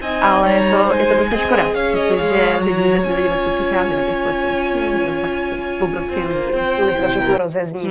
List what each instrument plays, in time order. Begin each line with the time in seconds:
0.00 cello C4, viola D#4, violin D#5 G#5
0.43 cello G3, violin C#5 A#5
0.84 cello G#3, violin C5
0.90 violin G#5
1.30 cello C4, viola G#4, violin D#5
1.74 cello C#4, violin C#5 F5
1.94 violin D#5
2.18 cello G#3, violin F5
2.60 cello F#3, viola F#4, violin A#5
3.03 cello C#4, viola F4, violin G#5
6.09 cello C4, violin C5
6.31 cello A#3
6.52 cello C4, violin G5
6.94 cello C3, viola E4
7.18 violin A#4